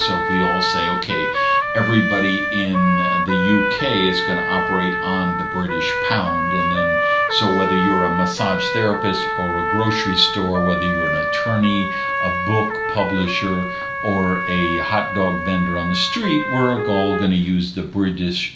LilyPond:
\new Staff \with { instrumentName = "trumpet" } { \time 4/4 \tempo 4 = 111 a'2 b'8 cis''8 d''4~ | d''4 cis''4 b'4 a'4~ | a'2~ a'8 b'4 cis''8~ | cis''8 d''4 a'2 b'8~ |
b'8 a'2. d''8~ | d''4. cis''2 a'8 | b'8 cis''2.~ cis''8~ | cis''2 c''4 gis'4 | }